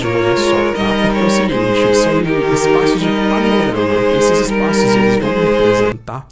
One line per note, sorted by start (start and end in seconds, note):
0.00 0.36 A#3
0.00 0.74 F4
0.00 1.48 A#4
0.00 0.74 C#5
0.36 0.73 G#3
0.74 1.50 G3
0.74 5.92 D#4
0.74 1.11 D#5
1.14 1.48 C#5
1.48 2.24 G#3
1.48 2.25 G#4
1.48 2.22 C5
2.23 2.97 D#3
2.23 3.00 G4
2.23 2.97 A#4
2.97 3.71 G3
2.97 3.74 A#4
2.97 3.74 D#5
3.71 4.45 G#3
3.71 4.49 G#4
3.71 4.48 C5
4.46 5.20 G3
4.46 5.20 A#4
4.46 5.21 A#4
5.20 5.92 G#3
5.20 5.92 G#4
5.20 5.92 C5